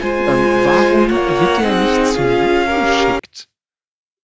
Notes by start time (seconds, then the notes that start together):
0.00 G#3 F4 C5 G#5
1.08 A#3 C#5 F#5
1.61 C4 D#4 G#4
2.15 C#4 F4 F5
2.66 G4 A#4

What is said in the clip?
ähm, warum wird der nicht zu Luke geschickt?